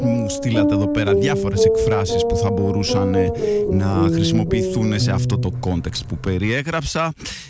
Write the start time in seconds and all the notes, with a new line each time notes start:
0.00 C#4
0.53 D4
1.05 G3
1.55 A3
2.08 A#3
2.87 B3
3.12 A#3
3.39 G#3
3.67 F#3
3.93 E3
4.48 F#3
4.98 B2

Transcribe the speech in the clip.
Μου στείλατε εδώ πέρα διάφορες εκφράσεις που θα μπορούσαν ε, να χρησιμοποιηθούν σε αυτό το context που περιέγραψα